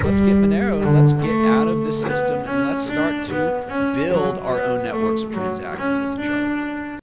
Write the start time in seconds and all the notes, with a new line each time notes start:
0.01 G3
0.83 D3
1.21 A3
2.08 B3
2.46 C#4
2.88 D4
3.31 B3
3.68 C#4
4.12 F#3
4.52 B3
4.92 A3
5.34 F#3
5.78 C#4
6.17 D4